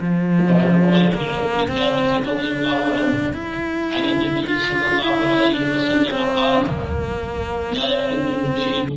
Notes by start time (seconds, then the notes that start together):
0.00 F3
1.14 A#3
1.67 C4
2.24 D4
3.33 E4
4.46 F4
5.02 E4
5.53 D4
6.11 C4
6.66 A#3
7.76 C4